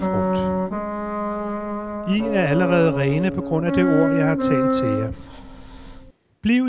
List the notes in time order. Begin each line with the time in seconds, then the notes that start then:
0.00 F#3
0.70 G#3
2.18 C#3
3.64 C#4
4.36 C4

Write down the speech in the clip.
frugt. I er allerede rene på grund af det ord, jeg har talt til jer. Bliv